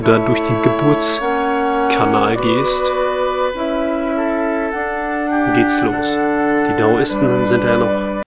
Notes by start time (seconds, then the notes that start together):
0.00 A3 E4 C#5 E5
1.19 A#3 C#4 F#5
2.33 B3 F#4 D5
2.39 B4
3.53 C#4 E4 E5
4.16 A4
4.70 D4 F#5
5.30 G4
5.90 D3 A4
7.08 G3 B4 D5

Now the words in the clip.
da durch den Geburtskanal gehst, geht's los. Die Daoisten sind ja noch